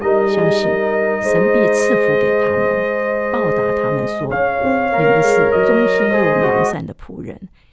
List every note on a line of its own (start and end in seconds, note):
0.00 1.23 G3
0.00 1.86 D#4
0.00 0.30 A#4
0.00 4.29 D#5
0.30 0.60 G#4
0.62 1.23 A#4
1.23 4.29 G#3
1.23 4.28 C5
1.86 4.92 G#4
4.28 4.60 C#4
4.28 6.09 C#5
4.28 5.52 F5
4.63 4.91 C4
4.91 5.22 A#3
4.91 6.12 A#4
5.22 5.52 G#3
5.52 6.13 F#3
5.52 6.74 D#5
6.09 6.74 G#3
6.09 6.42 G#4
6.09 6.71 C5
6.42 6.73 F#4